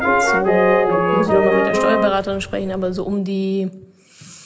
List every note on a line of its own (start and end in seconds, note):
0.00 0.45 C#4
0.00 0.25 F4
0.00 0.23 G#4
0.00 0.42 F5
0.23 0.44 F#4
0.23 0.44 A#4
0.44 0.87 F#3
0.44 1.26 G#4
0.44 0.88 C5
0.44 0.89 D#5
0.87 1.29 F3
0.87 1.06 C#5
0.87 1.28 C#5
1.06 1.27 B4
1.26 1.69 G3
1.26 1.48 D#4
1.26 1.71 A#4
1.26 2.13 D#5
1.50 1.71 C#4
1.69 2.12 G#3
1.69 2.13 C4
1.69 2.13 G#4